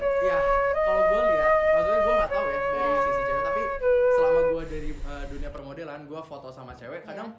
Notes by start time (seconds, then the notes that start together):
0.00 C#5
0.73 D#5
2.28 C#5
3.80 B4